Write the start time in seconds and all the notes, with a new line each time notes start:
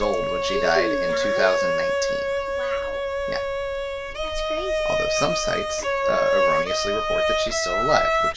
0.00 C#5
4.14 D#5
5.83 C#5
6.66 D#5
7.50 E5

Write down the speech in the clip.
old when she died in 2019. Wow. Yeah. That's crazy. Although some sites uh, erroneously report that she's still alive, which